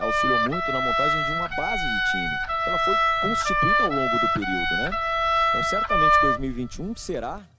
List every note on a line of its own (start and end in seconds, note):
0.00 0.49 D5
0.51 1.48 E5
1.50 2.48 F#5
2.48 3.45 E5
3.45 3.89 D5
3.89 4.38 E5
4.41 4.89 F#5
4.90 5.88 E5
5.88 6.37 D5